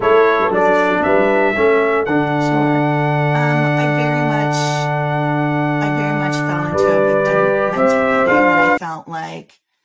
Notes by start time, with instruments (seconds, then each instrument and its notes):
0.00 tuba A3, trombone E4, horn A4, trumpet C#5
0.50 tuba F#3, trombone D4, trumpet D5
1.03 tuba G3, horn B4, trumpet E5
1.55 tuba A3, trombone C#4, horn A4
2.05 tuba D3, trombone D4, trumpet F#5
6.71 tuba G3, horn B4, trumpet D5
7.24 trombone G4
7.74 tuba C4, horn C5, trumpet E5
8.27 tuba D4, trombone F4, trumpet F5
8.54 horn B4